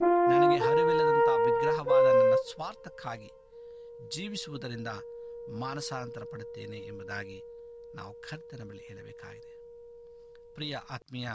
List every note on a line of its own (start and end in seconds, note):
0.00 0.60 F4
0.60 1.82 A#4
1.85 2.45 C5
2.45 11.02 A#4